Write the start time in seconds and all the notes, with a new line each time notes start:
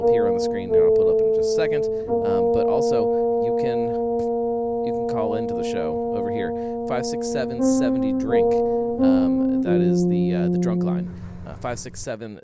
0.00 A#3
0.68 A3
2.07 A#3
7.58 C4
8.29 A#3
8.97 C4
9.65 F3